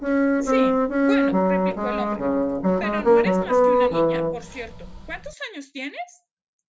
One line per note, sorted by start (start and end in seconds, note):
0.00 0.43 C#4
0.45 0.88 C4
0.88 1.31 C#4
1.31 1.74 F#3
1.75 2.17 G#3
2.17 2.60 C#3
2.62 2.81 F#3
2.81 3.02 G#3
3.04 3.24 A#3
3.24 3.45 F#3
3.47 3.90 B3
3.90 4.33 E3